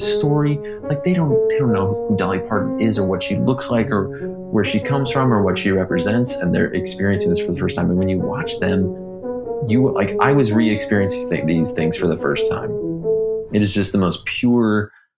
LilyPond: \new Staff \with { instrumentName = "tuba" } { \time 4/4 \tempo 4 = 143 gis2 cis'4 a4 | ais2 c'4 cis'4~ | cis'4 cis4 fis4 cis'8 b8 | ais8 gis8 fis4 b4 cis'4 |
fis4 gis4 cis4 cis'8 b8 | ais8 gis8 fis4 b8 ais8 gis8 g8 | gis4 dis'8 cis'8 b4 cis'8 b8 | ais8 fis8 b8 a8 gis8 e8 a4 | }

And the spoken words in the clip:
story like they don't they don't know who dolly parton is or what she looks like or where she comes from or what she represents and they're experiencing this for the first time and when you watch them you like i was re-experiencing these things for the first time it is just the most pure